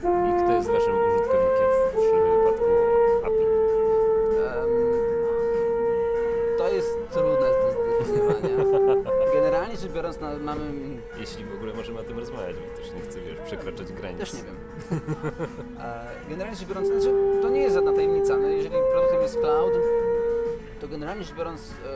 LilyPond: \new Staff \with { instrumentName = "horn" } { \time 4/4 \tempo 4 = 93 f'4 ais'4 c''4 a'4 | ais'4 a'2 ais'4~ | ais'2. c''4 | ais'8 gis'8 g'4 c''4 ais'4~ |
ais'1~ | ais'1~ | ais'2 g'2~ | g'4 c''4 ais'2 | }